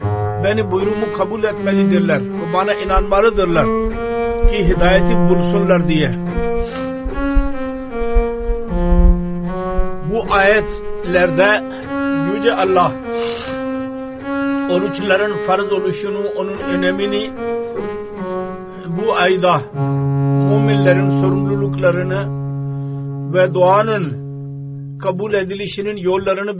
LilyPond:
\new Staff \with { instrumentName = "double bass" } { \time 4/4 \tempo 4 = 76 gis,4 gis4 g4 gis4~ | gis8 a8 ais4 f2 | ais8 c'8 cis'8 c'8 ais4 f4 | fis4 gis4 c'4 cis'4 |
c'8 ais8 c'4 cis'4 gis4~ | gis4 cis'8 c'8 ais8 gis8 fis4 | gis4 cis2.~ | cis1 | }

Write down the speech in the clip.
beni buyruğumu kabul etmelidirler ve bana inanmalıdırlar ki hidayeti bulsunlar diye. Bu ayetlerde Yüce Allah oruçların farz oluşunu, onun önemini bu ayda müminlerin sorumluluklarını ve duanın kabul edilişinin yollarını